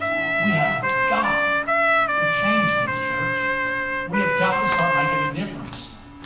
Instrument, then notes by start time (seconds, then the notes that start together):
trumpet
0.00 E5
0.82 C5
1.23 D5
1.66 E5
2.07 D5
2.87 C5
4.12 B4
4.51 C5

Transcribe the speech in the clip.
We have got to change this, church. We have got to start making a difference